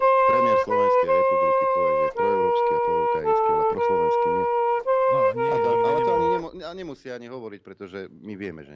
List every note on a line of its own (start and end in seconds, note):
0.00 0.66 C5
0.68 1.05 B4
1.05 2.13 C5
2.14 3.21 A#4
3.21 3.75 A4
3.75 4.82 A#4
4.85 5.34 C5
5.34 6.41 A#4